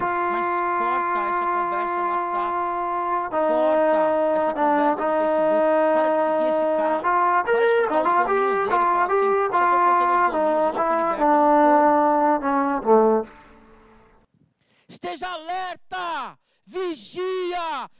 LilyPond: \new Staff \with { instrumentName = "trombone" } { \time 4/4 \tempo 4 = 145 f'1~ | f'1 | dis'2. d'4 | dis'1~ |
dis'4 f'4 ais'4 dis'8 f'8 | g'4 f'4 g'4 f'4~ | f'4 dis'4 e'4 d'4~ | d'2 cis'4 a4 | }